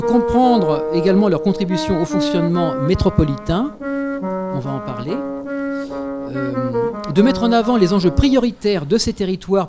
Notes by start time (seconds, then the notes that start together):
0.00 A#3
0.41 D#3
1.68 D#4
2.08 D4
2.53 C4
2.91 G#3
3.79 C#4
4.20 F#3
4.62 G#3
5.06 C#3
5.44 C#4
5.89 C#3
6.33 C#4
6.52 C4
6.72 A#3
6.91 G#3
7.15 F#3
7.59 G#3
8.01 C#3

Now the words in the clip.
comprendre également leur contribution au fonctionnement métropolitain, on va en parler, euh, de mettre en avant les enjeux prioritaires de ces territoires